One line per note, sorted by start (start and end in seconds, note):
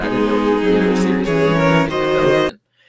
0.00 0.62 G#3
0.00 0.62 B3
0.00 1.24 D#4
0.00 1.24 G#4
0.62 1.25 F#3
0.62 1.27 C4
1.24 1.88 E3
1.24 1.88 C#4
1.24 1.56 G#4
1.24 1.87 C#5
1.56 1.87 A#4
1.88 2.49 D#3
1.88 2.49 F#4
1.88 2.49 C5
1.88 2.49 D#5